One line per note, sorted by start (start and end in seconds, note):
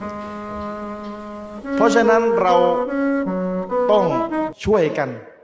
0.00 1.61 G#3
1.63 2.02 C#4
2.02 2.42 A#3
2.45 2.86 B3
2.86 3.25 C#4
3.25 3.65 F#3
3.68 4.09 B3
4.09 4.29 E4
4.29 4.50 D#4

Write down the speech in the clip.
เพราะฉะนั้นเราต้องช่วยกัน